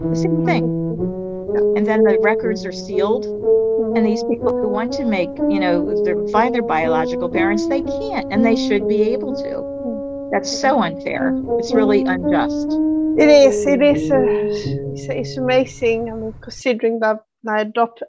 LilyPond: \new Staff \with { instrumentName = "tuba" } { \time 4/4 \tempo 4 = 123 e2 fis4 gis4 | a4 fis4 gis4 a4 | ais4 b4 cis'4 d'4 | gis4 ais4 b4 e'4 |
cis'4 c'4 gis4 cis'4~ | cis'2. c'8 ais8 | c'4 d'4 dis'4 ais8 gis8 | fis8 dis8 gis4 cis2 | }